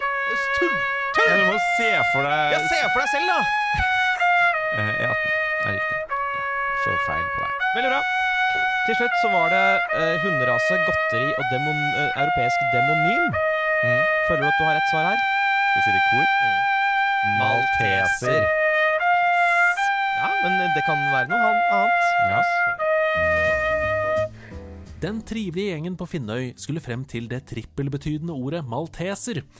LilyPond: \new Staff \with { instrumentName = "trumpet" } { \time 4/4 \tempo 4 = 79 cis''4. dis''8 f''4 fis''4 | gis''4 fis''8 f''8 dis''2 | cis''2 fis''2 | f''4 dis''2 fis''4 |
f''4. dis''4. g''4~ | g''1 | dis''4 f''4 g''2 | f''2 dis''2 | }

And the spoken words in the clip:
Det er jo tull! Tull! Ja, du må se for deg Ja, se for deg selv, da! Eh, E18 er riktig. Bra. Så feil på deg. Veldig bra. Til slutt så var det uh, hunderase, godteri og demon, uh, europeisk demonym. Mm. Føler du at du har rett svar her? Skal vi si det i kor? Mm. Malteser. Yes. Ja, men det kan være noe annet. La Ja. oss høre. Den trivelige gjengen på Finnøy skulle frem til det trippelbetydende ordet malteser,